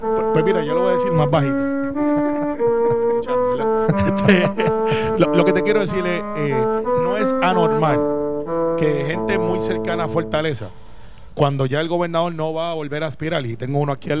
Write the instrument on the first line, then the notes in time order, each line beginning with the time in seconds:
bassoon
0.00 A3
0.65 B3
1.30 C#4
1.93 D4
2.58 A#3
3.25 B3
3.57 A3
3.90 G3
4.56 A3
5.19 D3
5.86 G#3
6.49 A3
6.83 B3
7.17 C4
7.49 A3
7.81 D3
8.45 E3
9.10 A2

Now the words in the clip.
Pues, pues mira, yo lo voy a decir más bajito. Me escucharon, ¿verdad? Este, lo, que te quiero decir es, eh, no es anormal que gente muy cercana a Fortaleza, cuando ya el gobernador no va a volver a aspirar, y tengo uno aquí al